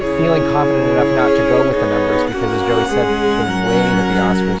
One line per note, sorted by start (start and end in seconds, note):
0.00 1.16 C#3
0.00 1.71 E4
0.00 2.31 G#4
0.00 2.27 C#5
1.16 1.73 C#4
1.71 2.31 B3
1.71 2.29 D#4
2.27 2.89 A#3
2.27 4.59 C#4
2.27 2.88 F#4
2.27 4.58 F#5
2.88 3.46 G#3
2.88 3.46 G#4
3.46 4.59 F#3
3.46 4.59 A#4